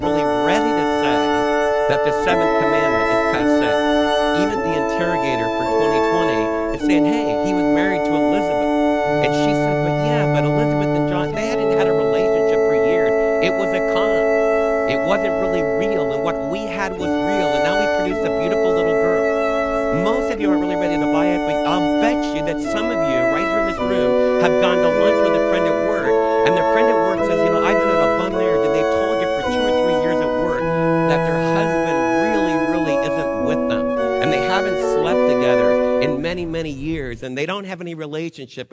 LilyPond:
<<
  \new Staff \with { instrumentName = "violin" } { \time 4/4 \tempo 4 = 53 fis''2 e''4 fis''4 | a''2 fis''2~ | fis''2 e''2~ | e''2. fis''4 |
e''2 fis''2 | e''4 d''2 cis''4 | e''4 fis''2 gis''4~ | gis''2 fis''8. a'16 d''4 | }
  \new Staff \with { instrumentName = "horn" } { \time 4/4 a'1~ | a'4 cis''4 a'2~ | a'1~ | a'1~ |
a'1~ | a'4 b'2 a'4 | b'4 cis''4 b'2~ | b'4 cis''2 b'4 | }
  \new Staff \with { instrumentName = "horn" } { \time 4/4 d'2 e'4 d'4 | e'2 d'2~ | d'2 cis'2~ | cis'2. d'4 |
cis'2 d'2 | e'4 fis'4 e'2~ | e'2 dis'4 e'4~ | e'2 fis'2 | }
  \new Staff \with { instrumentName = "tuba" } { \time 4/4 d'2 cis'4 d'4 | cis'4 a4 d'2 | d2 a2~ | a2. d'4 |
a2 d'2 | cis'4 b4 gis4 a4 | gis4 a4 b4 e4 | e'8 dis'8 cis'8 b8 ais4 b4 | }
>>